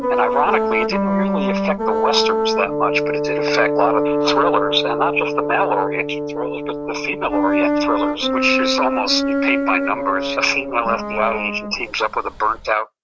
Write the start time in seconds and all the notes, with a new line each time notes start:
0.00 B3
0.45 A3
0.89 G3
1.77 A3
2.64 D3
7.28 D4
8.20 C4
9.04 C#4
9.93 C#3
10.85 G#3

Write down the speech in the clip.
And ironically, it didn't really affect the westerns that much, but it did affect a lot of thrillers, and not just the male-oriented thrillers, but the female-oriented thrillers, which is almost you paint by numbers. A female FBI agent teams up with a burnt-out